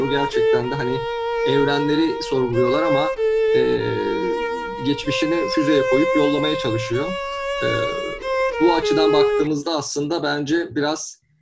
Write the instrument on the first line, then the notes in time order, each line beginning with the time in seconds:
violin
0.00 A#4
0.32 A4
0.63 A#4
2.53 C5
3.16 A4
3.78 A#4
5.04 C5
6.92 C#5
8.22 C5
8.51 A#4
8.81 G#4